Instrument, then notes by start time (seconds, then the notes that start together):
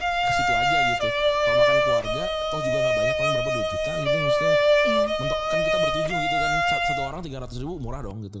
violin
0.00 F5
0.99 D5
2.04 D#5
4.05 D5
5.07 D#5
6.09 F5